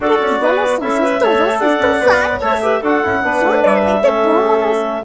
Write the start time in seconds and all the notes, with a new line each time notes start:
0.00 D4 F#4 A4 D5
0.20 C#4
0.39 B3 B4
0.80 C#4 E4 A4 E5
1.01 B4
1.21 A3 A4 C#5
1.59 D4 D5 F#5
1.78 C#4
2.00 B3 B4
2.39 A3 A4 C#5 E5
2.62 G4 B4
2.79 D4 F#4 A4 F#5
3.03 C#4 E4
3.23 B3 D4 B4
3.42 A3
3.64 G3 E5
4.02 A3 C#4 A4